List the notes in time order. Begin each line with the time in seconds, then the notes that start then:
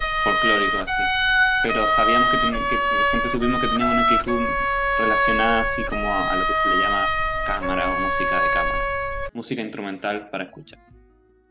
0.00 D#5
0.86 F#5
1.68 D#5
2.52 C#5
3.40 D#5
3.79 E5
4.26 C#5
5.90 D#5
7.61 C#5